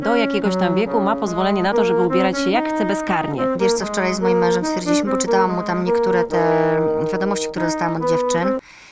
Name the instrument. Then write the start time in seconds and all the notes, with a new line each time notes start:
bassoon
0.00 C#4
0.43 F#3
0.84 C#3
1.25 G#3
1.71 A#3
2.09 C4
2.31 C#4
2.52 D#4
3.37 C4
3.59 A#3
3.79 G#3
4.20 A#3
4.60 D#4
4.85 D4
5.05 C4
5.25 A#3
5.46 G#3
5.85 A#3
6.29 D#3
7.55 D#4
7.99 B3
8.41 C4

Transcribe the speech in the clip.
Do jakiegoś tam wieku ma pozwolenie na to, żeby ubierać się jak chce bezkarnie. Wiesz, co wczoraj z moim mężem stwierdziliśmy, bo czytałam mu tam niektóre te wiadomości, które dostałam od dziewczyn.